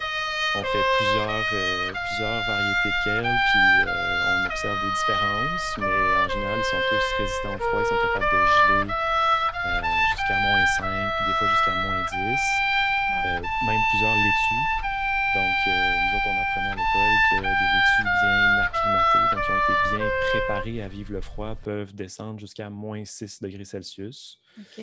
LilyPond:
\new Staff \with { instrumentName = "oboe" } { \time 4/4 \tempo 4 = 93 dis''4 c''4 dis''4 f''4~ | f''4 g''4 f''4 dis''4~ | dis''4 d''8. c''2 ais'16~ | ais'8. d''4 e''4 f''8 a''8 g''16~ |
g''8. e''2 g''4~ g''16~ | g''8. a''2~ a''16 g''4~ | g''2 a''4 g''4 | f''4 e''4 d''4 c''4 | }